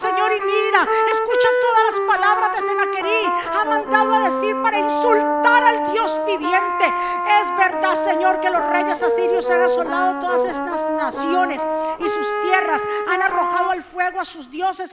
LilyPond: \new Staff \with { instrumentName = "trombone" } { \time 4/4 \tempo 4 = 140 fis'4 g'4 a'4 b'4 | a'8 g'8 fis'4 g'4 e'8 f'8 | e'8 d'8 c'2 d'4~ | d'2 dis'4 f'4~ |
f'2 dis'2 | d'4 ais4 b4 cis'4 | b8 cis'8 dis'4 cis'4 dis'4 | gis'2~ gis'8 fis'8 f'4 | }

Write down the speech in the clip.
Señor, y mira. Escucha todas las palabras de Senaquerí. Ha mandado a decir para insultar al Dios viviente. Es verdad, Señor, que los reyes asirios han asolado todas estas naciones y sus tierras. Han arrojado al fuego a sus dioses